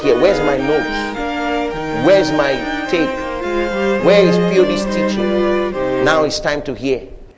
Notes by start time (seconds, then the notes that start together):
0.00 B3 D#4 F#4 D#5
0.28 G#4 F5
0.57 A#3 A#4 G5
0.86 G#3
1.13 A#3 D4 F5
1.70 D#3 D#4 G5
2.31 D#4
2.60 D4
2.84 C4 C5
3.19 A#3
3.39 G#3 F4 F5
3.71 G3 G4
3.98 F3 G#4 D#5
4.55 G3 D4 D5
4.85 D#4 C5
5.15 F4 B4 D5
5.72 C3 D#4 G4 C5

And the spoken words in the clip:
here. Where's my notes? Where's my tape? Where is POD's teaching? Now it's time to hear.